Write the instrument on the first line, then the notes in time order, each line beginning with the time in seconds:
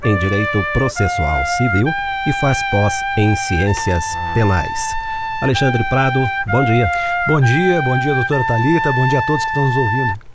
trumpet
0.02 D5
0.95 F5
1.85 G5
3.66 A5
5.53 G5
6.47 F5
7.41 G5
8.31 A5